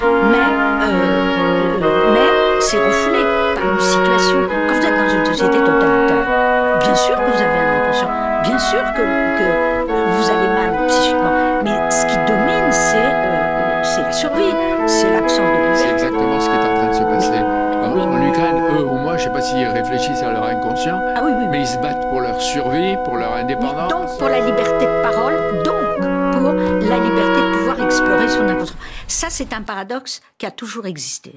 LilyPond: <<
  \new Staff \with { instrumentName = "flute" } { \time 4/4 \tempo 4 = 67 ais'4 cis''4 dis''4 e''4 | cis''4 b'4 cis''4 dis''4 | b'4 e''2 fis''4~ | fis''4 e''2.~ |
e''2 fis''2 | gis''4 fis''2.~ | fis''2. e''4~ | e''8 dis''8 cis''8 b'8 cis''4 b'4 | }
  \new Staff \with { instrumentName = "oboe" } { \time 4/4 f'4 ais'4 c''4 cis''8 b'8 | ais'4 gis'4 fis'2 | gis'4 e'8 fis'8 gis'4 cis''4 | b'8 fis'8 gis'2. |
b'8 a'8 gis'4 cis''4 b'4~ | b'1~ | b'1~ | b'2 ais'4 fis'4 | }
  \new Staff \with { instrumentName = "clarinet" } { \time 4/4 cis'2 fis'4 gis'4 | fis'4 dis'4 cis'4 b4~ | b2 e'2 | dis'4 b2. |
e'2. dis'4 | e'4 dis'2.~ | dis'2. gis'4~ | gis'4 cis'8 dis'8 e'4 dis'4 | }
  \new Staff \with { instrumentName = "bassoon" } { \time 4/4 ais8 gis8 fis8 f8 dis4 cis4 | fis4 gis4 ais4 b4 | gis2 cis'8 b8 a4 | b4 e2. |
gis16 fis'16 a8 b4 a4. gis8 | fis8 e8 b2.~ | b2. e4~ | e4 fis2 b,4 | }
>>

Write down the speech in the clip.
mais euh, euh, mais c'est refoulé par une situation. Quand vous êtes dans une société totalitaire, Bien sûr que vous avez un inconscient, bien sûr que, que vous allez mal psychiquement, mais ce qui domine, c'est euh, c'est la survie, c'est l'absence de liberté. C'est exactement ce qui est en train de se passer en, Ukraine. Eux, au moins, je ne sais pas s'ils réfléchissent à leur inconscient, ah oui, oui, mais ils se battent pour leur survie, pour leur indépendance. donc pour la liberté de parole, donc pour la liberté de pouvoir explorer son inconscient. Ça, c'est un paradoxe qui a toujours existé.